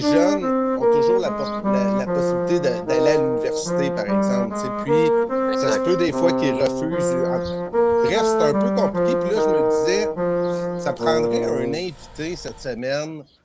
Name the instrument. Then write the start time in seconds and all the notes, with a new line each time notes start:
bassoon
0.00 D4
0.40 C4
0.79 A#3
1.24 G#3
1.63 G3
2.05 F3
2.85 D#3
3.64 F3
4.07 G3
4.49 G#3
4.86 A#3
5.28 C4
6.10 C3
6.90 F3
7.71 A#3
8.13 A3
8.51 G3
8.93 F3
9.34 D#3
10.15 F3
10.98 A#2